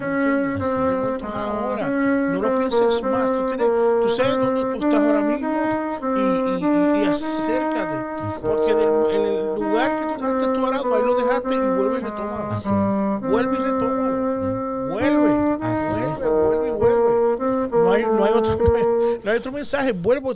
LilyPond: \new Staff \with { instrumentName = "bassoon" } { \time 4/4 \tempo 4 = 100 cis'4 c'4 gis4 cis'4 | c'8 ais8 c'4 ais4 c'4 | d'4 dis'4 c'4 d'4 | dis'2 dis2 |
dis'4 c'4 b4 c'4 | gis4 g4 c'2~ | c'4 d'4 dis'4 dis4 | ais4 c'8 ais8 a4 ais4 | }